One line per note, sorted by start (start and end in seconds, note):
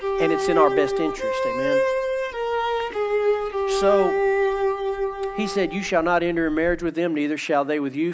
0.00 1.18 G4
1.19 2.32 C5
2.32 2.90 A#4
2.93 3.51 G#4
3.51 5.87 G4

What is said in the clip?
and it's in our best interest. Amen. So, he said, You shall not enter in marriage with them, neither shall they with you,